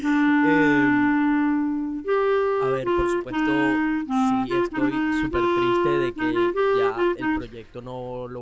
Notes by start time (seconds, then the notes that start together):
0.00 D4
2.04 G4
2.82 F4
3.30 D#4
4.06 C4
4.47 F4
4.71 D#4
4.79 D4
4.89 D#4
5.30 F4
6.15 D#4
6.32 F4
6.53 G4
6.94 F4
7.18 D#4